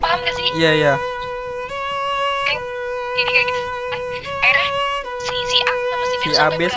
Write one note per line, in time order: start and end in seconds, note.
0.01 1.69 B4
1.69 2.52 C#5
2.52 4.21 B4
4.24 5.04 C#5
5.04 6.73 B4